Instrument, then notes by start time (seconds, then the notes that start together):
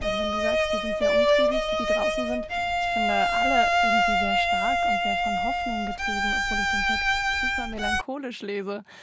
violin
0.01 D#5
1.00 D5
1.50 D#5
2.48 F5
5.97 G5
7.78 F#5